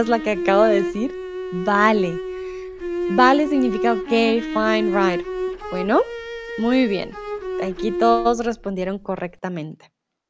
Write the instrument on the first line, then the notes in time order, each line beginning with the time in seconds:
viola
0.00 D#4
0.33 F4
0.93 F#4
2.80 F4
3.42 F#4
4.05 C#4
4.35 D#4
4.63 F4
5.23 F#4
5.60 G#4
5.88 A#4
7.13 G#4
7.41 F#4
7.77 F4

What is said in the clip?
es la que acabo de decir, vale. Vale significa okey, fine, right. Bueno, muy bien. Aquí todos respondieron correctamente.